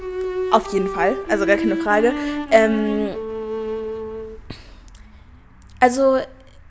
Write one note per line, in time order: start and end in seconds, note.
0.00 0.62 F#4
0.63 1.25 G4
1.26 1.88 E4
1.88 2.47 D4
2.47 3.09 C#4
3.12 4.35 A3